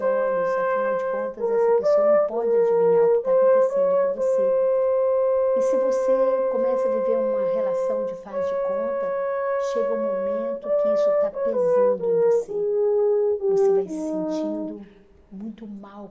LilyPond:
\new Staff \with { instrumentName = "horn" } { \time 4/4 \tempo 4 = 130 c''2. ais'4 | d''4 ais'2 c''4 | cis''4 c''2.~ | c''1~ |
c''2 cis''2~ | cis''2. d''4~ | d''8 cis''8 b'4 ais'4 gis'4~ | gis'4 g'4 dis'2 | }